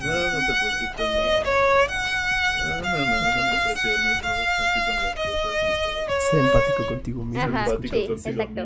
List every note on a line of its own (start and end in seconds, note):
0.00 0.93 F#5
0.97 1.44 D#5
1.44 1.88 C#5
1.88 2.81 F#5
2.83 3.74 F5
3.74 4.21 F#5
4.22 5.15 F5
5.15 6.08 D#5
6.08 7.01 C#5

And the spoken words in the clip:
No, no te De preocupes, la no. verga. No, no, no, no te presiones, bro. Así son las cosas, ni pedo. Sé empático contigo mismo. Ajá, Empático sí, contigo exacto.